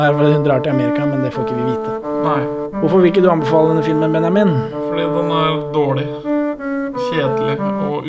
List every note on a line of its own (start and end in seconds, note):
0.00 0.67 D3
0.67 1.33 D4
1.33 2.00 A3
2.01 2.68 D3
2.72 3.37 G3
3.37 4.69 A3
4.69 6.21 D3
6.22 6.56 D4
6.57 6.91 C#4
6.93 7.23 B3
7.23 7.56 A3
7.57 7.91 G3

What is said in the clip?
her for at hun drar til Amerika, men det får ikke vi vite. Nei. Hvorfor vil ikke du anbefale denne filmen, Benjamin? Fordi den er dårlig. Kjedelig og